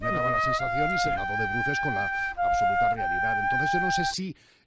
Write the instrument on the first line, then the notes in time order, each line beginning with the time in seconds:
flute
0.01 D#5
0.59 F5
1.16 G5
2.36 F5
2.96 G5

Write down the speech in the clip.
Me daba la sensación y se dado de bruces con la absoluta realidad. Entonces yo no sé si